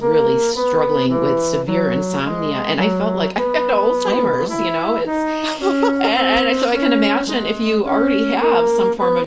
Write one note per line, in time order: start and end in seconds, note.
0.00 0.54 A#3
0.54 1.08 B3
1.08 1.64 E3
1.66 2.22 F#3
2.24 2.77 G#3
2.77 3.33 F#3
3.36 4.48 B3
4.48 5.04 E4
5.05 5.59 D#4
5.59 6.14 C#4
6.14 6.70 C4
6.72 7.26 C#4
7.26 7.82 G#3
7.84 8.39 C#4
8.39 8.95 A#3
8.98 9.24 B3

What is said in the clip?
really struggling with severe insomnia and I felt like I had Alzheimer's, oh, wow. you know, it's, and, and so I can imagine if you already have some form of